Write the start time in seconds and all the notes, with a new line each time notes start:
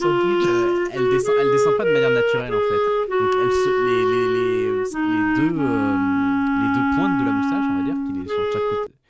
0.00 F4
0.93 F#4
1.22 G#4
1.80 A#4
2.47 G#4
3.08 F#4
4.90 D#4
5.54 C#4
8.25 G#4